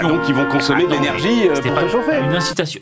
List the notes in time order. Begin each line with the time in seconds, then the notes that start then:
0.00 A#2 C#4 F4 A#4
0.37 A#3
0.79 A3 F4 C5
1.22 A#3 C#5
1.42 A#4
1.62 D#3 F#4
1.95 D#4
2.11 F3 C4 A4 C5
2.36 C#4
2.45 D#4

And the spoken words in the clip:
ben, donc ils vont consommer de l'énergie euh, pour se chauffer. une incitation.